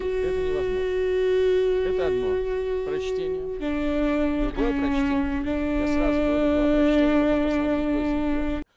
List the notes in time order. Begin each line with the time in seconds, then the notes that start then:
0.00 F#4
3.60 D4
4.55 C#4
5.45 D4